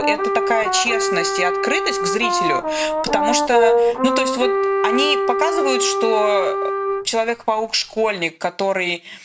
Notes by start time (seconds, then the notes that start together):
0.00 D4
0.18 G4
0.64 F#4
0.88 G4
2.21 F4
2.62 D#4
3.09 D4
3.49 A#3
3.96 C4
4.39 G4